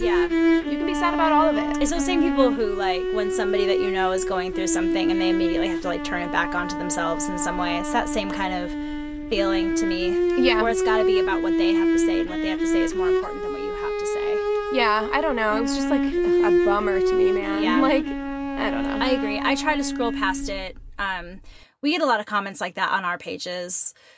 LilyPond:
\new Staff \with { instrumentName = "viola" } { \time 4/4 \tempo 4 = 93 f'8 e'8 d'2 cis'4 | fis'2. e'4~ | e'4 d'2.~ | d'2~ d'8 e'4 f'8~ |
f'8 fis'4 e'4. dis'8 e'8 | fis'8 gis'2.~ gis'8 | cis'4 f'4 fis'4 dis'4 | cis'1 | }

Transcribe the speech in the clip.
Yeah. You can be sad about all of it. It's those same people who like when somebody that you know is going through something and they immediately have to like turn it back onto themselves in some way. It's that same kind of feeling to me. Yeah. Where it's got to be about what they have to say and what they have to say is more important than what you have to say. Yeah, I don't know. It was just like a, a bummer to me, man. Yeah. Like I don't know. I agree. I try to scroll past it. Um, we get a lot of comments like that on our pages.